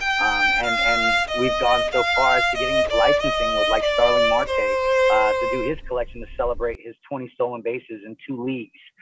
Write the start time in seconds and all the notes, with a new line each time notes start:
0.00 G5
0.63 F5
1.27 D#5
1.91 F5
2.54 D#5
2.90 D5
3.19 D#5
3.82 D5
4.46 C5